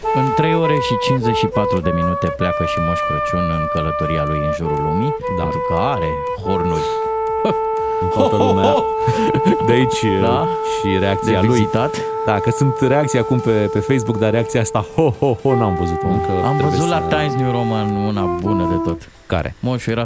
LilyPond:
\new Staff \with { instrumentName = "saxophone" } { \time 4/4 \tempo 4 = 101 a'4 b'4 a'8 b'8 cis''4 | d''2.~ d''8. a'16~ | a'8. b'2 a'4~ a'16~ | a'1~ |
a'1~ | a'1~ | a'2 g'2~ | g'2~ g'8 f'8 e'4 | }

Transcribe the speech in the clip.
În 3 ore și 54 de minute pleacă și Moș Crăciun în călătoria lui în jurul lumii, da. pentru că are hornuri. În toată lumea. De aici Da? da? și reacția De lui. vizitat. Da, că sunt reacții acum pe, pe Facebook, dar reacția asta, ho, ho, ho, n-am văzut-o încă. Am trebuie văzut la să... Times New Roman una bună de tot. Care? Moșul era